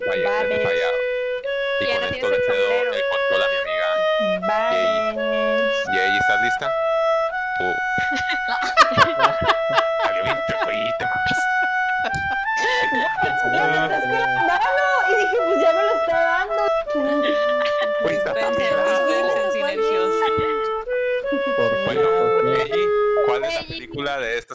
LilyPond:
\new Staff \with { instrumentName = "clarinet" } { \time 4/4 \tempo 4 = 82 b'2 cis''4 b'4 | cis''4 dis''4 e''4 cis''4 | fis''4 e''4 fis''2 | e''2. fis''4~ |
fis''8 g''8 a''4 fis''4 g''4 | fis''4 e''4 fis''8 e''8 d''4~ | d''4 cis''2 a'4~ | a'8 b'8 cis''4 a'4 gis'4 | }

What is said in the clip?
falla- Bye, bitch. fallado. Y con no esto le cedo sombrero. el control a mi amiga. Bye. Yeji, ¿estás lista? Puh. Salió bien chueco y te mamaste. Le aventaste la mano y dije, pues ya me lo está dando. Está sinergios. Yeyi. Por Bueno. Yeji, ¿cuál es la película de esta